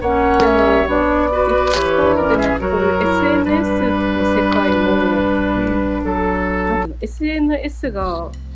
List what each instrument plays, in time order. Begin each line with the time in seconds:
0.00 bassoon A#3, clarinet C#4, oboe C#5, flute F#5
0.44 flute E5
0.86 bassoon B3, clarinet D4, flute D5
1.31 clarinet F#4, oboe B4
1.72 bassoon E3, clarinet G4, flute C#5
2.15 clarinet C#4, oboe A#4, flute D5
2.35 oboe G#4, flute E5
2.59 bassoon F#3, clarinet F#4, oboe A#4, flute C#5
2.99 clarinet E4
3.44 bassoon G3, clarinet D4, oboe B4, flute B4
6.04 bassoon F#3, flute A4, oboe A4